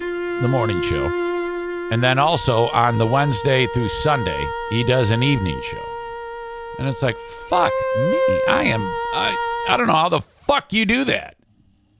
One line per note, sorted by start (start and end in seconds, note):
0.00 2.28 F4
2.31 7.50 A#4
7.50 8.65 C5
8.65 9.79 A#4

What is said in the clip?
the morning show. And then also on the Wednesday through Sunday, he does an evening show. And it's like, fuck me. I am, I, I don't know how the fuck you do that.